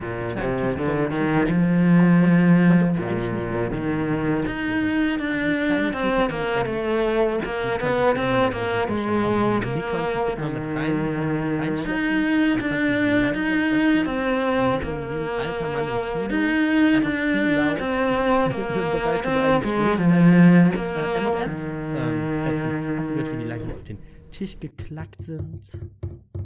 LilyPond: \new Staff \with { instrumentName = "cello" } { \time 4/4 \tempo 4 = 81 ais,8 c8 d8 dis8 f2 | ais,4 dis4 dis'4 d'4 | c'8 ais8 a4 ais8 b8 c'8 ais8 | gis4 ais4 dis2 |
dis'4 d'4 dis'4 c'4 | ais2 dis'4 d'4 | c'4 ais4 c'8 gis8 f4 | ais4 dis2. | }